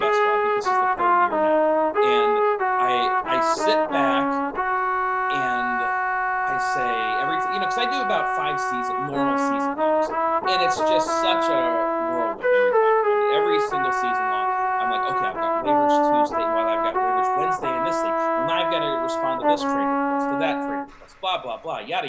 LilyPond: \new Staff \with { instrumentName = "trombone" } { \time 4/4 \tempo 4 = 92 gis'4 fis'8 f'8 dis'4 gis'4 | fis'4 e'8 dis'8 cis'4 fis'4~ | fis'1~ | fis'2 cis'4 dis'8 e'8 |
fis'8 dis'8 e'2 b'8 a'8 | gis'4 fis'2~ fis'8 e'8 | d'4 e'4 fis'4 e'4~ | e'4.~ e'16 d'16 cis'2 | }